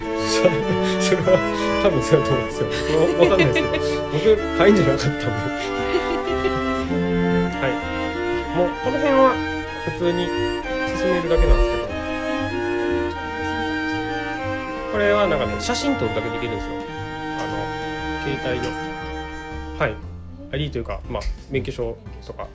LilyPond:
<<
  \new Staff \with { instrumentName = "violin" } { \time 4/4 \tempo 4 = 96 cis''4 d''4 e''8 d''8 cis''4 | d''2. e''4 | f''2 e''4 f''4~ | f''2 g''4. gis''8 |
ais''4 g''8 gis''8 ais''4 gis''4~ | gis''4 g''2. | f''2. g''4~ | g''1 | }
  \new Staff \with { instrumentName = "violin" } { \time 4/4 a'2 b'4 a'4~ | a'1~ | a'4 g'2 a'4 | ais'1~ |
ais'4 c''4 d''4 dis''4 | ais'2. c''4~ | c''4 ais'2.~ | ais'1 | }
  \new Staff \with { instrumentName = "viola" } { \time 4/4 e'4 fis'4 e'2 | fis'2. e'4 | d'2 c'2 | d'8 dis'8 f'8 d'8 dis'2 |
f'4 dis'4 f'4 dis'4 | f'4 dis'2.~ | dis'4 d'2 dis'4~ | dis'1 | }
  \new Staff \with { instrumentName = "cello" } { \time 4/4 a4 fis4 gis4 a4 | d2. cis'4 | d'4 b4 c'4 f4 | ais8 c'8 d'8 ais8 dis'2 |
d'4 c'4 ais4 c'4 | d'4 dis'4. d'8 c'8 ais8 | gis4 ais2 dis4~ | dis1 | }
>>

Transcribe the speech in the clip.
さそれは多分そうやと思いますよ。僕も分かんないですけど。僕会員じゃなかったんで。はい。もうこの辺は普通に進めるだけなんですけど。本人確認書類を選択してください。これはなんかね写真撮るだけできるんですよ。あの携帯の。はい。ID というかまあ免許証とか。